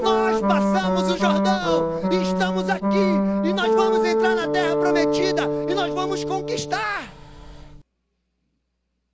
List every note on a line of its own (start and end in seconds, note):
0.00 0.40 A3
0.40 0.80 G3
0.82 1.18 F#3
1.18 1.58 G3
1.61 2.01 E3
2.01 2.80 F#3
2.80 3.60 G3
3.60 4.40 A3
4.40 6.80 D3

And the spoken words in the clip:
nós passamos o Jordão e estamos aqui, e nós vamos entrar na terra prometida e nós vamos conquistar.